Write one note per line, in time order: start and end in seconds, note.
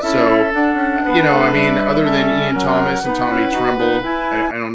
0.00 0.52 C#4
0.00 0.50 E4
0.00 1.02 A4
0.00 0.51 E5
0.51 2.01 D4
0.51 0.74 D4
0.51 1.52 F#5
0.74 0.99 C#4
1.04 1.28 B3
1.04 2.04 B4
1.28 1.52 A3
1.52 2.52 G3
1.52 2.52 E5
2.01 3.01 C#4
2.01 2.52 A4
2.52 3.03 F#3
2.52 3.02 A#4
2.52 4.03 F#5
3.03 3.27 B3
3.03 3.28 D#4
3.03 4.51 B4
3.27 3.51 C#4
3.27 3.52 E4
3.51 3.76 D#4
3.51 3.76 F#4
3.76 4.01 B3
3.76 4.01 D#4
4.02 4.51 E4
4.02 4.51 G#5